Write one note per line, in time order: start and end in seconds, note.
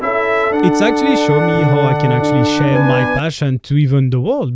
0.00 0.50 C#4
0.00 0.51 E4
0.00 2.70 A4
0.00 0.52 E5
0.50 1.52 D4
0.50 3.19 D4
0.50 2.70 F#5
1.53 2.18 D3
2.19 2.70 D4
2.70 3.19 B3
2.70 3.19 B4
2.70 3.19 G#5